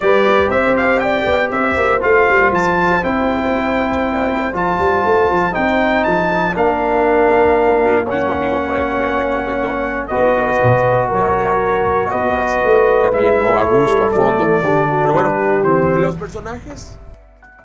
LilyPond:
<<
  \new Staff \with { instrumentName = "trumpet" } { \time 4/4 \tempo 4 = 119 d''4 e''8 f''8 g''4 e''4 | f''4 a''4 g''2~ | g''4 a''2 g''4 | a''4 f''2. |
fis''1 | dis''2 cis''2 | dis''2 e''4 cis''4 | d''2 b'4 c''4 | }
  \new Staff \with { instrumentName = "horn" } { \time 4/4 b'4 c''4 d''4 c''4~ | c''1~ | c''1~ | c''4 ais'2. |
cis''1 | b'2 ais'2 | b'2. a'4~ | a'4 g'8 fis'8 g'2 | }
  \new Staff \with { instrumentName = "trombone" } { \time 4/4 g'1 | f'2 e'2~ | e'4 f'2 dis'4~ | dis'4 d'2. |
cis'1 | fis'1~ | fis'2 e'2 | a4 d'2 c'4 | }
  \new Staff \with { instrumentName = "tuba" } { \time 4/4 g4 c'4. b8 c'8 ais8 | a8 g8 f4 c'2~ | c'4 f8 g8 a8 f8 c'4 | f4 ais2.~ |
ais1 | b4 b,4 fis2 | b4 a4 gis4 a8 g8 | fis8 e8 d4 g4 e4 | }
>>